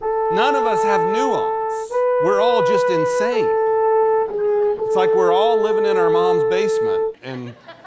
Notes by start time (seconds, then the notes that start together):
0.01 A4
1.90 B4
3.33 A4
4.29 G#4
4.77 A4